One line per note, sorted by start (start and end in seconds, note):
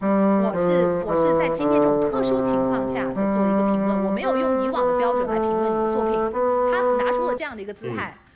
0.01 0.52 G3
0.52 1.05 F3
1.07 1.57 E3
1.57 2.10 D3
2.10 3.14 C3
3.14 4.20 G3
4.21 4.74 C4
4.74 5.26 B3
5.26 6.31 A3
6.32 7.37 B3